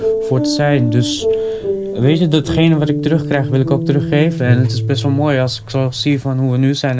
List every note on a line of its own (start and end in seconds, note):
0.00 0.35 A3
0.35 1.16 D4
1.20 1.61 A3
1.62 2.00 G3
2.00 2.41 F#3
2.45 2.82 E3
2.82 3.62 D3
3.62 4.43 E3
4.43 5.24 A2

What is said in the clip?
voor te zijn. Dus weet je, datgene wat ik terugkrijg, wil ik ook teruggeven. En het is best wel mooi als ik zo zie van hoe we nu zijn